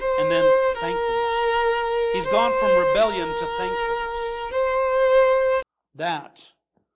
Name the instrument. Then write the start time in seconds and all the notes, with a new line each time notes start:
violin
0.00 C5
0.74 A#4
2.24 C5
3.02 A#4
4.51 C5